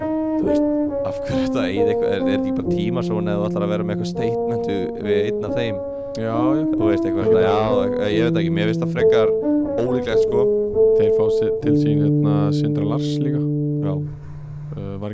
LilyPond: \new Staff \with { instrumentName = "tuba" } { \time 4/4 \tempo 4 = 137 dis'4 d'4 cis'4 c'4 | ais4 c'4 f2~ | f4. ais2 gis8~ | gis8 cis'2 dis'4 e'8~ |
e'8 a4 b4 e4.~ | e8 a4 d'8 cis'8 b8 a8 gis8~ | gis8 a2 d4.~ | d1 | }